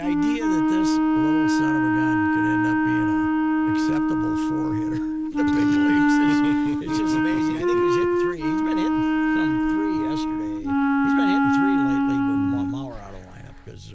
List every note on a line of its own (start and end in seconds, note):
0.00 0.37 D4
0.37 5.31 D#4
5.32 6.83 D4
6.83 7.58 D#4
7.58 8.34 F4
8.37 10.62 D#4
10.62 12.89 C#4